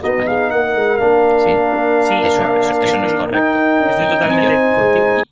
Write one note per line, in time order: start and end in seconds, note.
0.00 0.52 B3
0.00 0.99 D#4
0.00 0.24 F#4
0.00 0.27 D#5
0.26 0.51 G#4
0.26 0.50 F5
0.50 0.75 A#3
0.50 4.29 A#4
0.50 0.96 F#5
0.75 0.99 G#3
0.96 3.30 A#3
0.96 3.31 D4
0.96 3.28 F5
3.30 3.79 D#4
3.30 5.23 D#4
3.30 4.28 G5
3.79 4.27 C#4
4.27 4.75 C4
4.27 5.23 C5
4.27 5.23 G#5
4.77 5.23 G#3